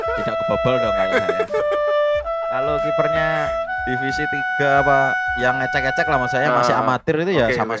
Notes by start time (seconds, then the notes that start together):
0.00 E5
1.49 D5
2.24 E5
3.66 F#5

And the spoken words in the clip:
tidak kebobol dong kalau saya kalau kipernya divisi 3 apa yang ngecek-ngecek lah maksud saya masih Ah, amatir itu ya sama oke.